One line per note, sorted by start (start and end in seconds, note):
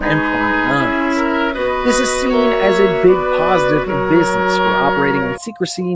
0.00 0.76 G#3
0.00 0.75 D#4
0.00 1.16 G#4
0.00 0.78 B4
0.75 1.56 C#4
0.75 1.52 E4
0.75 1.54 E5
1.16 1.54 A#4
1.54 2.31 B3
1.54 5.38 F#4
1.54 2.29 B4
1.54 2.31 D#5
2.29 3.07 A#3
2.29 3.06 C#5
2.29 3.07 E5
3.07 3.84 B3
3.07 3.87 B4
3.07 3.84 D5
3.85 5.38 F#3
3.85 5.38 A#4
3.85 5.38 C#5